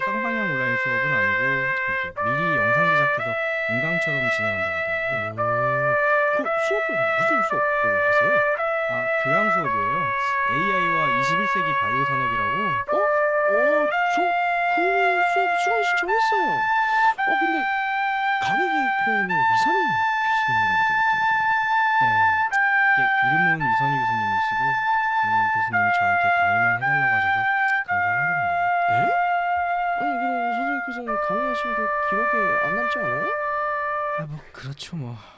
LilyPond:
\new Staff \with { instrumentName = "trumpet" } { \time 4/4 \tempo 4 = 56 c''2 d''4 e''4~ | e''4 d''4 e''4 d''4 | e''4 cis''2. | d''4 f''2 a''4 |
g''2 a''2~ | a''4 g''4 a''2 | f''4 g''4 f''2~ | f''4 d''2. | }